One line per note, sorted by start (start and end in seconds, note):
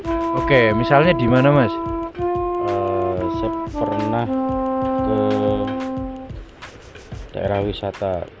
0.00 2.11 E4
2.13 3.15 F4
3.15 3.67 E4
3.69 4.22 D4
4.22 6.33 C4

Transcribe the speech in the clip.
Oke misalnya di mana mas? Eh, saya pernah ke daerah wisata